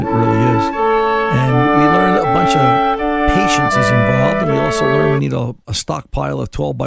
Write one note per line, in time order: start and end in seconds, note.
0.00 0.74 C#4
0.00 0.73 E4
0.00 0.71 A4
0.00 1.49 A5
0.71 1.49 A3
0.71 3.69 A4
0.71 1.46 C#5
1.46 2.22 D4
1.46 2.20 D5
1.46 2.23 F#5
2.22 2.96 C#4
2.22 2.96 E5
2.22 2.97 G5
2.97 3.71 D4
2.97 4.46 D5
2.97 3.69 F#5
3.69 4.45 G3
3.69 4.44 B4
3.69 5.17 E5
4.44 5.20 A3
4.44 4.81 A4
4.44 5.20 C#5
4.81 5.18 G4